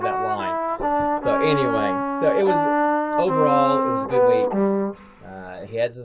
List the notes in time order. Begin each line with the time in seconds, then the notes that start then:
0.00 F#4
0.38 E4
0.81 D4
1.21 C#4
2.45 D4
3.27 C4
4.10 B3
4.52 G3